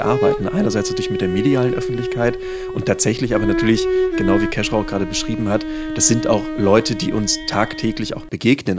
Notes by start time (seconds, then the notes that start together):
0.01 G#4
0.39 F#4
3.30 E4
3.73 F#4
4.11 E4
4.56 D#4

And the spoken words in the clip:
arbeiten. Einerseits natürlich mit der medialen Öffentlichkeit und tatsächlich aber natürlich, genau wie Keschrau gerade beschrieben hat, das sind auch Leute, die uns tagtäglich auch begegnen,